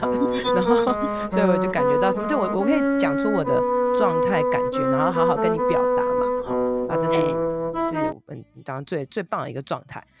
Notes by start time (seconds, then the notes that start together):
0.00 B2
0.43 B3
0.64 A#3
0.86 G#3
1.31 F#3
1.75 B3
2.14 G#3
2.57 C#4
3.43 B3
4.71 C4
5.12 B3
5.35 A3
5.56 B3
6.45 B2
6.87 E3
7.72 E4
7.93 D#4